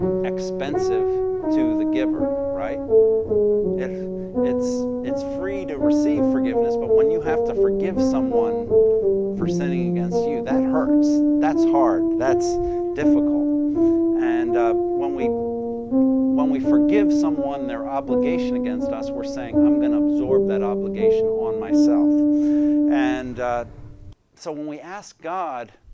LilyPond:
\new Staff \with { instrumentName = "tuba" } { \time 4/4 \tempo 4 = 83 fis4 fis'4 dis'4 cis'4 | a8 gis8 fis4 b4 cis'4 | d'8 c'8 ais8 a8 ais8 g8 c'8 ais8 | a8 g8 f4 ais8 c'8 d'4 |
e'4 f'4 d'4 e'4 | f'4 ais4 c'4 d'4 | cis'4 b4 cis'4 d'4 | g4 a4 d'2 | }